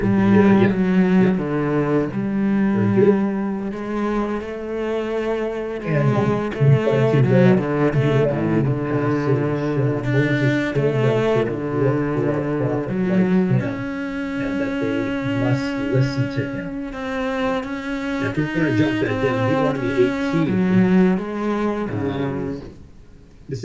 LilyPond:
\new Staff \with { instrumentName = "cello" } { \time 4/4 \tempo 4 = 85 g4 fis4 d4 g4~ | g4~ g16 gis4 a4.~ a16~ | a16 gis4 a4 fis8 d8 a8 a,16~ | a,16 d2 d'4 a8.~ |
a16 d2 fis4 cis'8.~ | cis'1 | c'4 cis'4 dis'4 c'4 | cis'4 fis4 gis4 cis4 | }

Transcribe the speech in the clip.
would be uh, yeah, yeah. Very good. And in in regard to the Deuteronomy passage, uh, Moses told them to look for a prophet like him and that they must listen to him. Yeah, Yeah, if you want to jot that down, Deuteronomy 18. Um, this